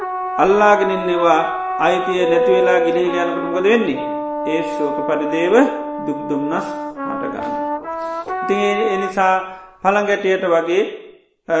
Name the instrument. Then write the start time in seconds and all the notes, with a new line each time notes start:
trombone
0.00 F#4
0.46 E4
1.34 F#4
2.17 B3
3.06 C#4
3.92 D4
6.95 C#4
7.37 D4
7.83 E4
8.28 F#4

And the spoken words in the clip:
අල්ලාගෙනන්නවා අයිතිය නැතිවෙලා ගිලිහිල යනකටමකද වෙන්නේ ඒ සෝක පරිදේව දුක්දුම්නස් හටගන්න. ඉතින් එනිසා පළගැටියට වගේ